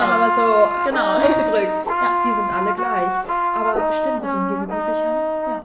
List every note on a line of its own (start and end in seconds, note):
0.00 0.91 F4
0.93 1.87 D#4
1.88 2.77 F4
2.77 3.24 F#4
3.28 3.75 F4
3.76 4.22 D#4
4.22 4.69 C#4
4.69 5.62 D#4